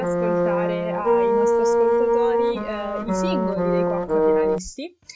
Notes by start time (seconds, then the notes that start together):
0.00 F3
1.04 A#3
2.54 G#3
3.06 F#3
3.55 F3
4.07 D#3